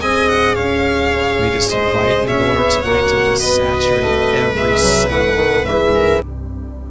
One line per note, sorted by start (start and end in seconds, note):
0.00 0.57 C4
0.00 2.83 G#4
0.00 0.55 D#5
0.00 0.28 G#5
0.28 0.54 F#5
0.54 1.12 C#4
0.54 1.68 C#5
0.54 1.68 F5
1.12 1.69 C#3
1.69 2.26 G#3
1.69 2.27 C5
1.69 2.25 D#5
2.26 2.54 C#4
2.26 3.39 C#5
2.26 2.82 E5
2.55 2.84 B3
2.82 3.41 A#3
2.82 4.52 F#4
2.82 3.38 F#5
3.39 3.97 B3
3.39 5.93 B4
3.39 4.52 D#5
4.01 4.53 A3
4.52 4.82 G#3
4.52 5.09 G#4
4.52 5.08 E5
4.82 5.09 F#3
5.08 5.34 E3
5.08 5.66 A4
5.08 5.65 F#5
5.34 5.62 D#3
5.65 6.22 E3
5.65 6.22 G#4
5.65 6.21 E5
5.94 6.22 A#4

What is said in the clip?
We just invite you, Lord, tonight to just saturate every cell of our being.